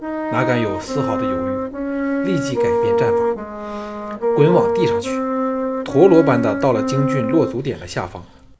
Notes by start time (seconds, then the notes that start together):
0.00 D#4
0.86 C4
1.71 C#4
2.54 A#3
3.35 G#3
4.20 A#3
5.02 C4
5.87 C#4
6.71 C4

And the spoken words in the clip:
哪敢有丝毫的犹豫？立即改变战法，滚往地上去，陀螺般的到了京俊落足点的下方。